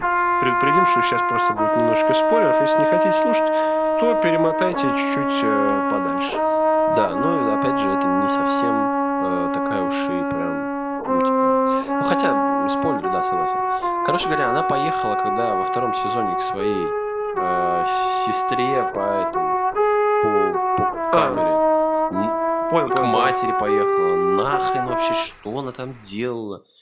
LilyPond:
\new Staff \with { instrumentName = "trombone" } { \time 4/4 \tempo 4 = 76 f'2 dis'2~ | dis'2 cis'2 | dis'4 cis'2.~ | cis'2 c'4 cis'4~ |
cis'8 fis'4 f'8 fis'2~ | fis'4 gis'4 fis'2 | e'8 fis'8 gis'4 fis'8 e'8 dis'4 | e'4 fis'4 g'4 fis'8 e'8 | }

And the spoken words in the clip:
предупредим, что сейчас просто будет немножечко спойлеров. Если не хотите слушать, то перемотайте чуть-чуть э, подальше. Да, но опять же, это не совсем э, такая уж и прям, ну типа... Ну хотя, спойлер, да, согласен. Короче говоря, она поехала, когда во втором сезоне к своей э, сестре по этому, по, по камере. Н- Понял, к понял, понял. матери поехала. Нахрен вообще, что она там делала?